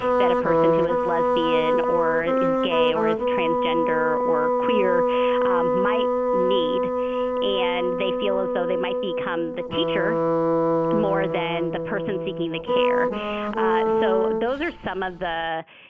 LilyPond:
\new Staff \with { instrumentName = "bassoon" } { \time 4/4 \tempo 4 = 133 b4 e4 b2~ | b4 c'4 b8 a8 b4~ | b1~ | b1~ |
b1~ | b4. e2~ e8~ | e1 | b4 gis4 a2 | }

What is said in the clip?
that a person who is lesbian or is gay or is transgender or queer um, might need, and they feel as though they might become the teacher more than the person seeking the care. Uh, so those are some of the